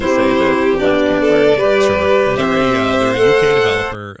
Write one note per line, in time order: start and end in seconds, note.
0.00 0.80 C4
0.00 0.77 E4
0.00 1.21 G4
0.00 0.77 C5
0.77 1.56 B3
0.77 1.56 D4
0.77 2.36 D5
1.21 1.58 A4
1.56 2.35 G3
1.56 3.16 G4
1.56 2.37 B4
2.36 3.15 C4
2.36 3.94 C5
2.36 3.13 E5
3.13 3.94 A3
3.13 3.95 A4
3.13 3.92 F#5